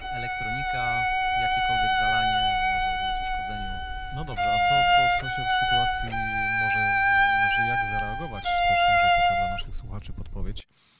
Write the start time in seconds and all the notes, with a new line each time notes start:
0.00 F#5
4.36 F5
5.22 F#5
6.11 G5
8.43 F5